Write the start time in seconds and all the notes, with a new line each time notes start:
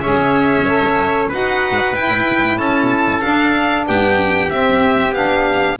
0.00 C#4 G#4 C#5 E5
0.66 A4
1.28 D#4 F#4 B4 F#5
1.95 E4 G5
2.57 C#4 A4 A5
3.20 D4 F5
3.86 B3 G4 G5
4.49 C4 E5
5.12 B3 D4 F5